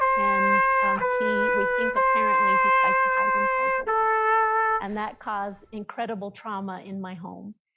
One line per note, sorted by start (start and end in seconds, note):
0.00 0.97 C5
1.00 1.95 B4
1.95 3.86 C5
3.86 4.83 A4